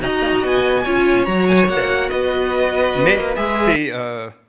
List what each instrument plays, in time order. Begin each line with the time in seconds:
0.00 cello D#4, viola F#4, violin D#5 A#5
0.43 cello B3, violin G#5
0.84 cello C#4, viola F4, violin C#5
1.24 cello F#3, viola F#4, violin A#5
1.47 violin G#5
1.68 cello A#3, violin F#5
2.09 cello B3, violin B4 D#5
3.15 cello A#3
3.35 cello G#3, viola G#4, violin E5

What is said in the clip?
latins, entre autres aussi Neuchâtel. Mais ces, euh,